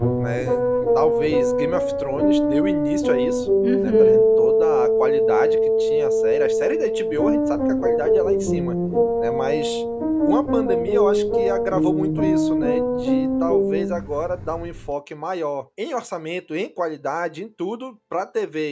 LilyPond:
\new Staff \with { instrumentName = "tuba" } { \time 4/4 \tempo 4 = 138 b,4 b4 ais4 b4 | cis'4 d'2 b4 | g4 a2.~ | a1~ |
a8 d'4 c'8 ais8 a8 g8 f8~ | f8 ais2~ ais8 dis'8 d'8 | c'8 ais8 gis4 ais4 dis4 | dis'4 b4 c'4 g4 | }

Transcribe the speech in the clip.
né? Talvez Game of Thrones deu início a isso, né? Uhum. Trazendo toda a qualidade que tinha a série. As séries da HBO, a gente sabe que a qualidade é lá em cima, né? Mas com a pandemia, eu acho que agravou muito isso, né? De talvez agora dar um enfoque maior em orçamento, em qualidade, em tudo, para TV